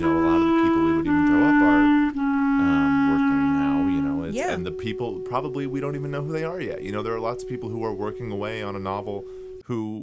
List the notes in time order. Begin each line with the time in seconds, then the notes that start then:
0.00 E4
1.04 D4
2.14 C#4
4.27 F#4